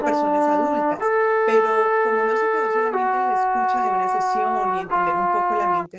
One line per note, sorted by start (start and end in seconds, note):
0.00 0.97 D4
1.00 2.93 A4
2.93 4.86 F#4
4.90 5.86 F4